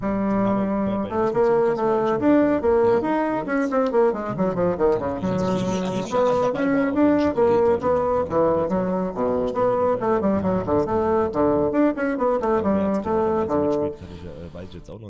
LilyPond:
\new Staff \with { instrumentName = "bassoon" } { \time 4/4 \tempo 4 = 138 g2~ g8 a8 ais4 | a4 d'4 ais4 dis'4 | cis'8 c'8 ais8 gis8 fis8 f8 dis8 cis8 | fis2 b4 cis'4 |
d'4 ais4 b4 e4 | fis4 b,4 b4 a8 g8 | fis8 d8 a4 d4 d'8 cis'8 | b8 a8 g4 a4 d4 | }